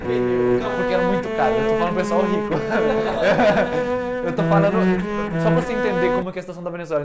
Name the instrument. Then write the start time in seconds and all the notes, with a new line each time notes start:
cello
0.04 B2
0.61 B3
1.23 A3
1.89 G#3
2.54 A3
3.13 B3
4.37 E3
4.68 F#3
5.00 G#3
5.31 E3
5.63 B3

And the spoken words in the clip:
pneu. Não, porque era muito caro. Eu tô falando pessoal rico. eu tô falando. Só pra você entender como é que é a situação da Venezuela.